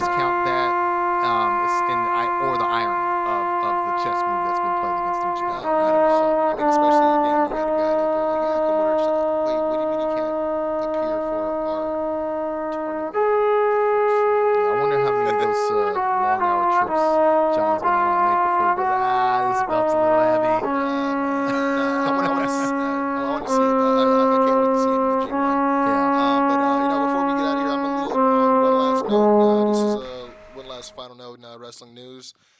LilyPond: \new Staff \with { instrumentName = "trombone" } { \time 4/4 \tempo 4 = 64 f'1~ | f'2 dis'4 d'4 | dis'1~ | dis'2 gis'2~ |
gis'4 fis'8 f'8 dis'4 f'4 | fis'4 dis'4 cis'2~ | cis'4 c'2 cis'4~ | cis'2 c'4 gis4 | }